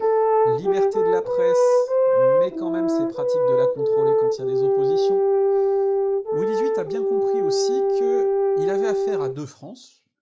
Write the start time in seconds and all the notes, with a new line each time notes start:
0.00 A4
0.63 G4
0.93 A4
1.25 B4
1.87 C5
2.51 E4
3.14 B4
3.76 A4
4.37 G4
6.25 A4
6.86 G4